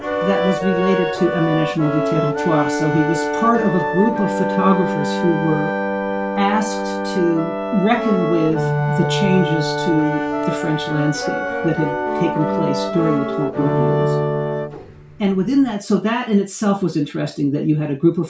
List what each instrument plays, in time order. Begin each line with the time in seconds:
0.00 double bass D4, trombone F#4, horn B4, clarinet D5
0.30 double bass E4
0.57 double bass F#4, horn A#4, clarinet C#5
1.17 double bass B3, horn B4, clarinet D5
1.77 double bass C#4, trombone E4, horn A4, clarinet E5
2.33 trombone D4, double bass D4, clarinet F#5
3.52 double bass F#3, clarinet A5
4.14 double bass G3, horn B4, clarinet G5
7.35 clarinet E5
7.94 double bass A3, trombone C#4, horn A4
8.52 double bass D3, trombone D4, clarinet F#5
10.01 double bass D4
10.30 clarinet E5
10.58 clarinet F#5
10.90 double bass C#4
11.13 double bass B3, horn C#5
11.21 trombone C#4
11.48 double bass A#3
11.75 double bass B3, trombone D4, horn F#4
12.06 double bass A3
12.33 double bass G3, horn B4, clarinet E5
12.93 double bass A3, trombone C#4, horn A4
13.25 horn G4
13.52 double bass D3, trombone A3, horn F#4, clarinet D5